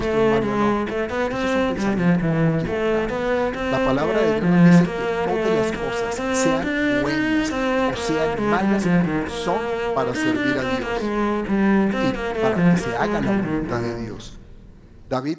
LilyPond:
\new Staff \with { instrumentName = "cello" } { \time 4/4 \tempo 4 = 136 a4 gis4 a8 b8 c'4 | g8 f8 e4 a4 b4 | c'4 a4 f4 ais4 | a4 ais4 c'4 d'4 |
dis'4 c'4 ais4 gis8 g8 | f8 dis8 ais2 dis'8 d'8 | c'8 ais8 gis4 g4 c'8 ais8 | a8 f8 ais8 gis8 g8 dis8 ais,4 | }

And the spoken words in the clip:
esto es malo, no. Eso es un pensamiento un poco equivocado. La palabra de Dios nos dice que todas las cosas, sean buenas o sean malas, son para servir a Dios y para que se haga la voluntad de Dios. David